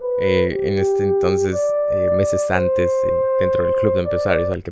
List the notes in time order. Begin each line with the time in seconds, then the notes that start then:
0.00 B4
0.50 G4
1.51 D5
2.53 C5
4.04 D5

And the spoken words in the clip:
eh, en este entonces, eh, meses antes, eh, dentro del club de empresarios al que